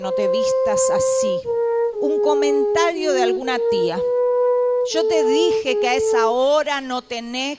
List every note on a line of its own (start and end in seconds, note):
0.00 1.44 C5
1.44 1.92 A#4
1.92 2.91 G#4
2.92 3.41 F#4
3.43 3.92 A#4
3.92 4.91 B4
4.91 5.64 A4
5.64 5.89 G#4
5.89 6.38 A4